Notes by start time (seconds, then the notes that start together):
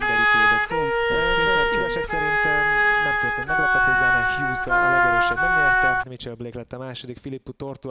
0.00 G#4
0.69 A#4
2.08 G#4
3.46 F#4
4.67 F4
5.34 F#4